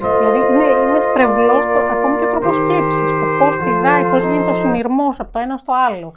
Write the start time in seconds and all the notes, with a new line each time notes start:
0.00 A3 F4 C5 D#5
1.21 A#3 A#4 D5
2.41 D#3 G4 C5
3.59 F3 F4 A4
4.21 D#4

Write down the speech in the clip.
Δηλαδή, είναι, είναι στρεβλός ακόμη και ο τρόπος σκέψης. Το πώς πηδάει, πώς γίνεται ο συνειρμός από το ένα στο άλλο.